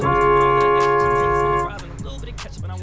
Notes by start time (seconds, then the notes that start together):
0.00 C#3 F4 G#4 C#5